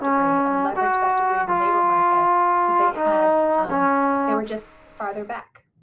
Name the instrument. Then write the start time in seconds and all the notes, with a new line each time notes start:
trombone
0.00 C#4
0.75 F#4
1.48 F4
2.95 D#4
3.70 C#4